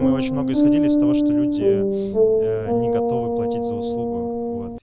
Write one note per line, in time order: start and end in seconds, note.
0.00 0.53 C4
0.53 1.60 D4
1.60 2.13 G3
2.13 2.65 A3
2.65 4.78 A#3